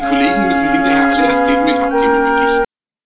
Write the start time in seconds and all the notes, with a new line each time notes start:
0.00 C#3 C#4 G#4 F5
0.78 C#4
1.16 B3
1.89 A#3 A#4 G5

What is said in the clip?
Kollegen müssen hinterher alle ein Statement abgeben über dich.